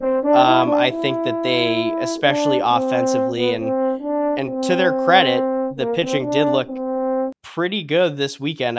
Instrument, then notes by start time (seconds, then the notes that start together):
horn
0.01 C4
0.23 D4
0.44 E4
0.66 D4
0.88 E4
2.22 D4
2.68 C4
3.35 B3
3.58 C4
3.98 D4
4.45 C4
5.76 A#3
6.01 C4
6.20 D4
6.66 C4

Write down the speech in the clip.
Um, I think that they, especially offensively, and and to their credit, the pitching did look pretty good this weekend.